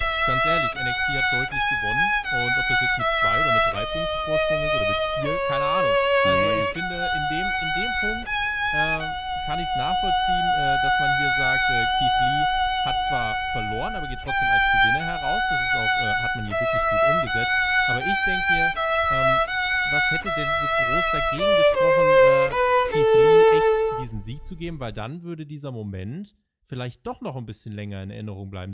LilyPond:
\new Staff \with { instrumentName = "violin" } { \time 4/4 \tempo 4 = 80 e''4 fis''4 gis''4 fis''4 | e''4 dis''2 cis''4~ | cis''4 fis''2 gis''4 | fis''1~ |
fis''2. g''4 | fis''2 e''4 fis''4 | g''4 e''4 fis''4 e''4~ | e''8 d''8 c''4 b'8 a'4. | }